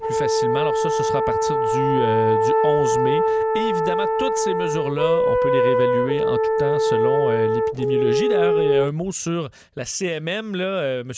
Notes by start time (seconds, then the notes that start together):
0.00 A4
4.96 B4
6.08 A4
7.77 G#4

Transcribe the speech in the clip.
plus facilement. Alors, ça, ce sera à partir du, euh, du 11 mai. Et évidemment, toutes ces mesures-là, on peut les réévaluer en tout temps selon l'épidémiologie. D'ailleurs, il y a un mot sur la CMM, là, M.